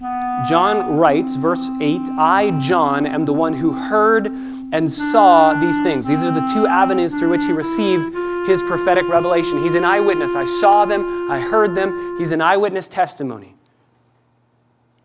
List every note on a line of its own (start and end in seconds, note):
0.00 1.03 B3
1.03 4.96 C4
4.96 6.01 D4
6.02 7.07 C4
7.08 7.58 D4
7.58 8.11 E4
8.11 12.33 F4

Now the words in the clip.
John writes, verse 8, I, John, am the one who heard and saw these things. These are the two avenues through which he received his prophetic revelation. He's an eyewitness. I saw them, I heard them. He's an eyewitness testimony.